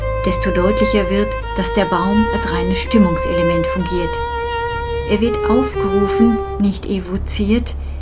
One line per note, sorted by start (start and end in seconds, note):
0.00 1.41 C5
1.41 2.84 A#4
2.86 3.79 C5
3.79 5.22 A#4
5.24 5.72 G#4
5.74 6.69 G4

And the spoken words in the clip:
desto deutlicher wird, dass der Baum als reines Stimmungselement fungiert. Er wird aufgerufen, nicht evoziert,